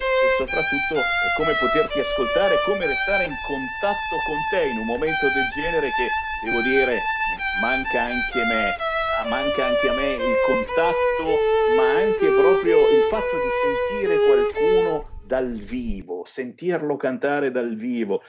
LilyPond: \new Staff \with { instrumentName = "violin" } { \time 4/4 \tempo 4 = 128 c''4 g''4 f''4 e''4 | d''2 g''4 a''4~ | a''2~ a''8. g''4 a''16~ | a''4.~ a''16 g''4 a''4 g''16~ |
g''8. a''8 g''8 f''4 e''4 d''16~ | d''4.~ d''16 c''4 b'4~ b'16 | a'2 g'4 a'4 | b'2 gis'4 a'4 | }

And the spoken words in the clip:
e soprattutto eh, come poterti ascoltare, come restare in contatto con te in un momento del genere che devo dire mh, manca anche me, ah, manca anche a me il contatto, ma anche proprio il fatto di sentire qualcuno dal vivo, sentirlo cantare dal vivo.